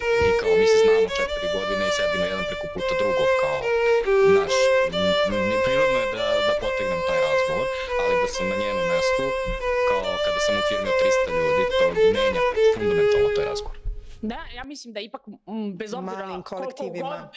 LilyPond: \new Staff \with { instrumentName = "violin" } { \time 4/4 \tempo 4 = 141 ais'4 a'4. cis''8 d''4~ | d''2~ d''8 c''4.~ | c''8 ais'4 g'4 c''4 d''8~ | d''8 c''2 d''4 c''8~ |
c''2~ c''8 b'4 c''8~ | c''2~ c''8 b'4 d''8~ | d''4. c''4 b'4 c''8 | a'8 c''8 b'8 a'8 gis'2 | }